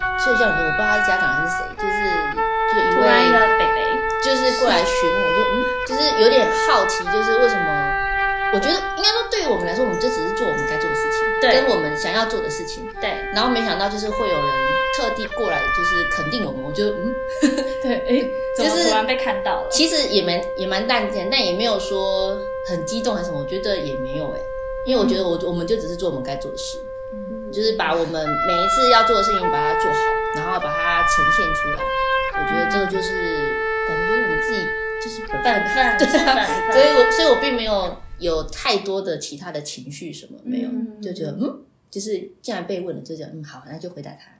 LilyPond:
\new Staff \with { instrumentName = "oboe" } { \time 4/4 \tempo 4 = 51 fis'4. gis'8 a'2 | b'4 a'4 g'2 | a'2. g'4 | c''4 d''4 c''2~ |
c''1~ | c''1 | e''4 a'4 d''4 c''8 g'8 | a'2 gis'4 a'4 | }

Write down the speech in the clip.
所以像你说，我不知道他是家长还是谁，就是就一位突然一个北北，就是过来询问，我就嗯，就是有点好奇，就是为什么？我觉得应该说，对于我们来说，我们就只是做我们该做的事情，对跟我们想要做的事情。对然后没想到，就是会有人特地过来，就是肯定我们。我觉得嗯，对，哎， 就是突然被看到了？其实也蛮也蛮淡定，但也没有说很激动还是什么。我觉得也没有哎、因为我觉得我、我们就只是做我们该做的事，嗯就是把我们每一次要做的事情把它做好，然后把它呈现出来。我觉得这个就是、感觉就是我们自己就是本分本分 是本分，所以我所以我并没有有太多的其他的情绪什么没有，嗯就觉得嗯，就是既然被问了，就觉得嗯好，那就回答他。